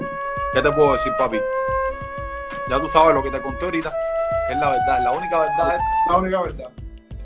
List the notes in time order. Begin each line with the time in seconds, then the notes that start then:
0.00 C#5
0.62 D#5
1.31 C5
1.90 C#5
3.90 E5
4.50 F#5
5.16 G#5
5.78 A5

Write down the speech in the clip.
¿qué te puedo decir, papi? Ya tú sabes lo que te conté ahorita, es la verdad, la única verdad es, La única verdad.